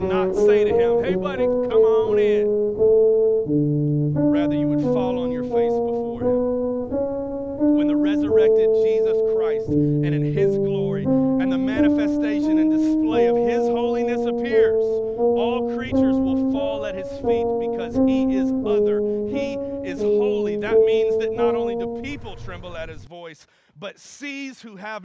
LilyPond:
\new Staff \with { instrumentName = "tuba" } { \time 4/4 \tempo 4 = 87 fis8 gis8 ais8 fis8 b8 a8 gis4 | a4 d4 d'4 b4 | ais4 b4 cis'4 d'4 | a2 d4 g4 |
c'4 d'4 dis'4 ais4~ | ais4 a4 ais4 c'4 | cis'4 ais4 c'4 gis4 | cis'4 gis4 a4 ais4 | }